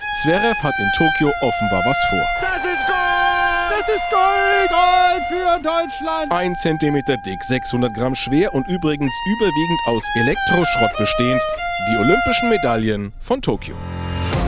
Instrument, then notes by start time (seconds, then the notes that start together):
violin
0.00 G#5
0.62 G5
1.25 F5
2.51 G5
3.78 F5
5.63 G5
9.06 A#5
10.02 G#5
10.34 G5
10.61 F5
10.94 D#5
11.57 F5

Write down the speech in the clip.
Zverev hat in Tokio offenbar was vor. Das ist Gold! Gold für Deutschland! Ein Zentimeter dick, 600 Gramm schwer und übrigens überwiegend aus Elektroschrott bestehend. Die olympischen Medaillen von Tokio.